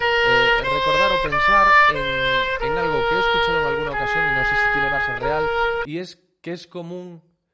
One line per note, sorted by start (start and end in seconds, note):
0.00 0.63 A#4
0.63 1.28 C5
1.31 1.94 D5
1.94 2.59 C5
2.60 3.90 A#4
3.92 5.21 G#4
5.21 5.85 A#4